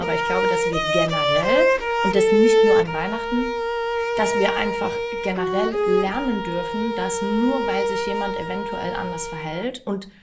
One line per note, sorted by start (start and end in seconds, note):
0.01 0.72 A#4
0.72 1.08 D#5
1.10 1.43 D5
1.43 1.78 C5
1.80 2.14 A#4
2.14 2.85 A4
2.85 5.35 A#4
5.36 5.72 F#4
5.72 6.07 G#4
6.10 9.66 A#4